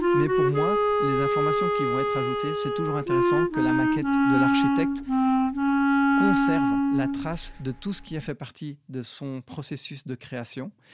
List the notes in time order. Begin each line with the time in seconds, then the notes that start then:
0.00 F4
0.25 F#4
0.52 G#4
3.06 F4
3.49 D#4
3.99 C#4
5.06 C4
5.52 C#4